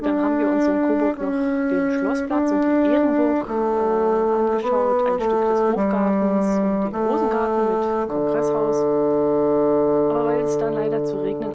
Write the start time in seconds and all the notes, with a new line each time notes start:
0.00 D4
1.15 C#4
2.29 D4
3.48 A3
4.62 B3
5.18 A3
5.75 G3
6.92 A3
8.08 D3